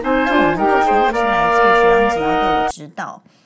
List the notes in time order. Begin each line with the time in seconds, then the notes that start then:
0.00 C4 D#4 C5 G#5
0.28 D4 F4
0.54 D#4 G4 A#4 G5
0.84 G#4 C5
1.11 A#3 A#4 D5 F5
2.15 D#4 D#5 F#5